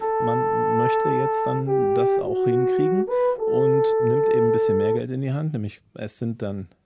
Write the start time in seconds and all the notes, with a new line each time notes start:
0.00 A4
1.66 G4
2.24 F#4
3.07 B4
3.38 A4